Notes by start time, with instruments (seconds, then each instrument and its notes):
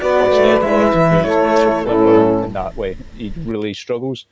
0.00 cello B3, horn F#4, saxophone B4, violin D5
0.30 cello A3
0.61 cello G#3, horn E4, violin E5
0.93 cello E3
1.23 cello A3, saxophone A4, violin C#5
1.85 cello A2, horn C#4, saxophone E4, violin A4